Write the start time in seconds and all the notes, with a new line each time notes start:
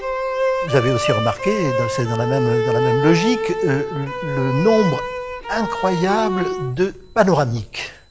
0.00 C5
0.68 D5
1.38 C5
2.04 A4
4.05 B4
5.43 A#4
6.06 F#4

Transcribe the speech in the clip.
vous avez aussi remarqué, c'est dans la même, logique, euh, le nombre incroyable de panoramiques,